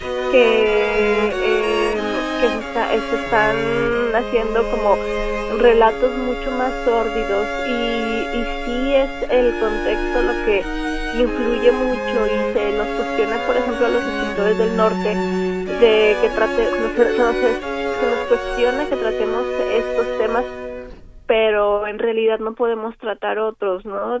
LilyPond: <<
  \new Staff \with { instrumentName = "violin" } { \time 4/4 \tempo 4 = 92 dis''4 f''4 fis''8 ais''8 gis''4 | f''2 dis''2~ | dis''4 f''2.~ | f''2~ f''16 gis''4.~ gis''16~ |
gis''16 fis''4 gis''2 f''8.~ | f''4 fis''4 a''2 | gis''2 fis''4 f''4 | fis''4 dis''2. | }
  \new Staff \with { instrumentName = "violin" } { \time 4/4 b'2 cis''4 dis''4 | cis''2 c''2~ | c''4 cis''2.~ | cis''2~ cis''16 ais'4.~ ais'16~ |
ais'4~ ais'16 gis'4 c''4 cis''8.~ | cis''1 | d''4 cis''4 a'8 b'8 cis''4~ | cis''4 b'2. | }
  \new Staff \with { instrumentName = "viola" } { \time 4/4 fis'4 gis'4 fis'8 f'8 dis'4 | gis'1~ | gis'1~ | gis'2~ gis'16 f'4.~ f'16~ |
f'16 dis'2 gis'4.~ gis'16~ | gis'4 cis'4 fis'2~ | fis'4 f'4 fis'4 gis'4 | fis'1 | }
  \new Staff \with { instrumentName = "cello" } { \time 4/4 b4 ais8 gis8 ais4 c'4 | cis'4 cis4 gis2~ | gis4 cis'2.~ | cis'2~ cis'16 d'4.~ d'16~ |
d'16 dis'4 c'4 gis4 cis'8.~ | cis'8 b8 ais8 gis8 fis2 | cis'8 b8 cis'8 d'4. cis'8 b8 | ais4 b2. | }
>>